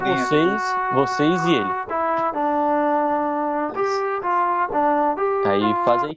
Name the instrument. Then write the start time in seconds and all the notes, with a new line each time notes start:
trombone
0.00 F#4
1.89 E4
2.33 D4
3.75 G4
4.22 F4
4.72 D4
5.16 G4
5.61 F4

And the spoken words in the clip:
vocês, vocês e ele. Beleza. Aí faz aí,